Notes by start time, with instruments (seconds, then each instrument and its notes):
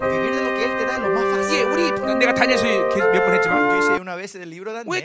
0.00 tuba C4, trombone G4, horn C5, trumpet D#5
1.01 tuba G3, trumpet D5
1.48 horn B4
1.99 tuba C4, horn C5, trumpet D#5
2.50 tuba A#3
2.98 tuba A3, trombone A4, trumpet F5
3.50 tuba D4, trombone F4, horn A4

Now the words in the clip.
y vivir de lo que Él te da es lo más fácil. 예, 우리 내가 다니엘서 몇번 했지만 Yo hice una vez el libro de 왜 Daniel.